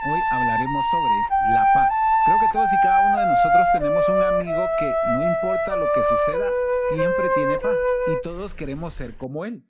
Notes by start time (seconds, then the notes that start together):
0.00 A5
0.64 A#5
1.29 G5
1.89 A5
2.54 G5
3.16 F5
3.79 D5
4.45 E5
5.69 D5
6.32 B4
6.96 C5
7.61 B4